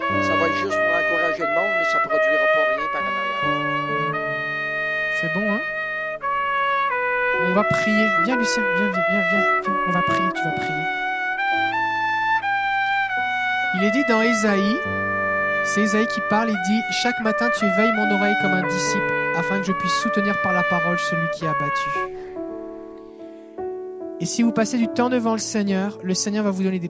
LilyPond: \new Staff \with { instrumentName = "trumpet" } { \time 4/4 \tempo 4 = 87 cis''4 dis''4 e''4 dis''4 | cis''2 dis''2~ | dis''4 cis''4 b'4 e''4 | b'4 e''4 cis''4 fis''4~ |
fis''8 g''8 a''4 g''4 fis''4 | e''4 d''2. | fis''4 d''8 e''8 fis''4 b'4~ | b'8 cis''8 d''2 cis''4 | }